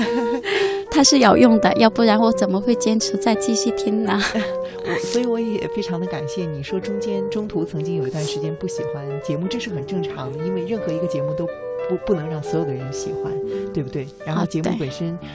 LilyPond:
\new Staff \with { instrumentName = "horn" } { \time 4/4 \tempo 4 = 140 ais'4 g'4 ais'8 c''8 d''4~ | d''8 c''4. b'4 g'4~ | g'2 c''4 ais'4~ | ais'2.~ ais'8 a'8 |
ais'4. gis'8 g'4 gis'4 | ais'4 gis'8 c''8 ais'8 gis'8 g'8. gis'16 | ais'4 c''2 b'4 | c''8 ais'8 gis'4 g'2 | }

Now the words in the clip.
它 是有用的，要不然我怎么会坚持再继续听呢？我所以我也非常的感谢你说中间中途曾经有一段时间不喜欢节目，这是很正常的，因为任何一个节目都。不，不能让所有的人喜欢，对不对？然后节目本身